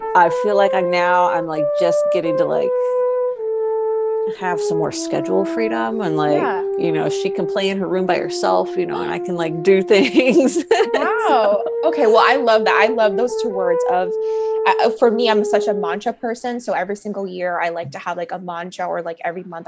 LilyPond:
\new Staff \with { instrumentName = "horn" } { \time 4/4 \tempo 4 = 120 a'8 b'8 c''2 d''4~ | d''8 c''8 b'4.~ b'16 a'4~ a'16~ | a'8. gis'4 e'2 g'16~ | g'2.~ g'8. f'16~ |
f'1~ | f'4. ais'8 a'4 ais'4~ | ais'4 a'4 g'8 a'8 b'4 | a'2 gis'2 | }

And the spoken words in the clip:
I feel like I'm now I'm like just getting to like have some more schedule freedom and like yeah. you know she can play in her room by herself you know and i can like do things wow okay well i love that i love those two words of uh, for me, I'm such a mantra person. So every single year, I like to have like a mantra, or like every month,